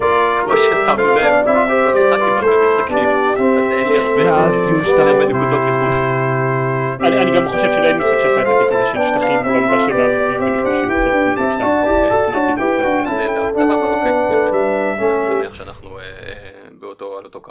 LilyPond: <<
  \new Staff \with { instrumentName = "trumpet" } { \time 4/4 \tempo 4 = 124 d''4 e''4 f''4 e''4 | d''4 c''4 d''4 e''4~ | e''4 d''2 c''4~ | c''2~ c''8 e''4 g''8~ |
g''8 e''4 f''8 a''8 g''8 f''8 e''8~ | e''8 d''4 e''8 fis''8 g''4 a''8~ | a''2 g''4 a''8 g''8 | fis''2 e''2 | }
  \new Staff \with { instrumentName = "horn" } { \time 4/4 ais'2 c''8 d''4 c''8~ | c''8 b'8 a'4 g'2 | a'2 g'2~ | g'2~ g'8 c''4 d''8~ |
d''8 c''2 d''8 b'8 g'8 | a'8 b'8 d''8 c''4 b'4 e''8 | d''4. cis''8 b'4 a'4~ | a'4 b'2 a'8 g'8 | }
  \new Staff \with { instrumentName = "trombone" } { \time 4/4 f'4 g'4 f'8 d'8 e'16 f'16 g'8~ | g'8 f'8 e'4 d'4 c'4~ | c'2 b4 e'4~ | e'2~ e'8 g'4.~ |
g'4. f'8 e'8 d'4 e'8 | f'8 g'2.~ g'8 | fis'8 g'8 a'8 fis'8 g'8 fis'8 e'4 | d'2. cis'4 | }
  \new Staff \with { instrumentName = "tuba" } { \time 4/4 ais4 a8 g8 a8 b8 c'4 | g4 a4 b4 c'4 | a4 f4 g4 c4~ | c2~ c8 c'4 b8~ |
b8 a8 g8 a4 b4 c'8~ | c'8 b4 c'8 d'8 e'8 d'8 c'8 | d'8 e'8 fis'8 d'8 e'8 d'8 cis'4 | d'8 cis'8 b8 a8 g4 a4 | }
>>